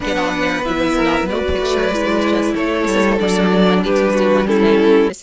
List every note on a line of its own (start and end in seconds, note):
0.00 1.58 B3
0.00 0.62 D4
0.00 0.95 B4
0.00 0.64 F#5
0.64 1.29 E4
0.64 1.28 E5
0.95 1.25 A#4
1.25 1.93 F#4
1.25 2.53 B4
1.25 2.55 D5
1.60 1.90 A3
1.90 2.54 G#3
1.90 3.19 E4
2.53 2.86 A3
2.53 3.81 A4
2.53 3.18 C#5
2.86 3.18 G3
3.19 3.84 F#3
3.19 4.45 D4
3.19 3.83 D5
3.83 5.10 G3
3.83 4.14 G4
3.83 4.47 B4
4.14 4.46 F#4
4.45 5.09 C#4
4.45 5.10 E4
4.45 5.10 A4